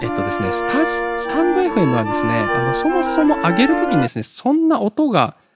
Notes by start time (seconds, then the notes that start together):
0.00 D4 F4 D5 F5
0.42 A#3
1.24 E4 G5
1.36 D4
1.63 A3 E4 C#5 A5
2.04 D4 F4 D5
2.45 A#3 G5
2.86 C4 E4 C5
3.04 A#4
3.26 C#4 A4 A5
3.49 G5
3.65 D4 F4 F5
3.87 B4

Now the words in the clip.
えっとですね、スタスタンド FM はですね、あのそもそも上げるときにですね、そんな音が、